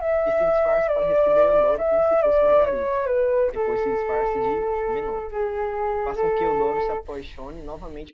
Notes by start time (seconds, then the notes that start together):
0.00 E5
0.88 D5
1.77 E5
2.21 D5
2.65 C#5
3.06 B4
3.55 A4
5.31 G#4
6.16 A4